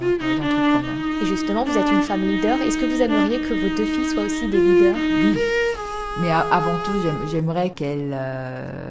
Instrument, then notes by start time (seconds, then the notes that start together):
viola
0.01 F4
0.20 D#4
0.42 D4
0.82 D#4
1.66 D4
2.08 D#4
3.09 D4
3.30 D#4
4.52 F4
4.94 D#4
5.35 A#4
5.75 G#4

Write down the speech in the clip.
euh, d'entrepreneur. Et justement, vous êtes une femme leader. Est-ce que vous aimeriez que vos deux filles soient aussi des leaders? Oui. Mais avant tout, j'aimerais qu'elles,